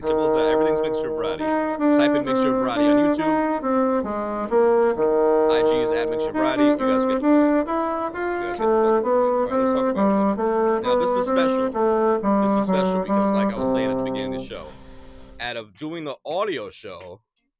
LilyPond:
\new Staff \with { instrumentName = "bassoon" } { \time 4/4 \tempo 4 = 133 dis2. dis'4 | d'4 c'4 d'4 dis'4 | c'4 gis4 ais4 dis4~ | dis2 dis'8 d'8 c'4 |
d'4 e'4 f'4 a4 | b4 c'4 g4 a4 | b4 c'4 a4 g4 | fis4 g4 c2 | }